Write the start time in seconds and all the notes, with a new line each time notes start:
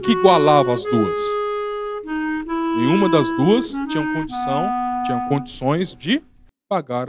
0.00 F#4
0.81 G#4
2.03 D#4
2.45 E4
3.68 C#4
3.85 D#4
4.28 B3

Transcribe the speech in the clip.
que igualava as duas? Nenhuma das duas tinha condição, tinha condições de pagar